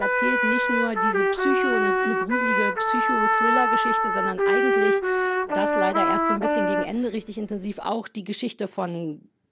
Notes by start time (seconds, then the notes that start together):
0.00 B4
0.95 A4
1.13 G4
1.37 F#4
2.29 B4
2.76 A4
4.37 G4
5.01 F#4
5.50 D4
5.94 E4
6.42 D4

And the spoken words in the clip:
erzählt nicht nur diese Psycho, eine, eine gruselige Psycho-Thriller-Geschichte, sondern eigentlich das leider erst so ein bisschen gegen Ende richtig intensiv auch die Geschichte von